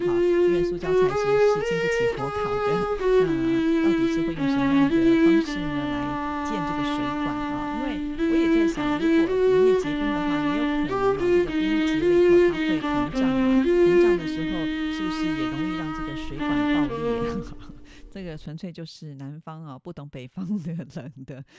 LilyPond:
\new Staff \with { instrumentName = "viola" } { \time 4/4 \tempo 4 = 110 f'4. fis'8 gis'4 ais'4 | gis'4. fis'8 e'2 | cis'4 e'4 d'2~ | d'2. e'4 |
d'8 e'8 fis'4 d'2 | g'8 f'8 dis'4 f'4 dis'8 d'8 | c'4 f'4 dis'2~ | dis'2 d'4 ais4 | }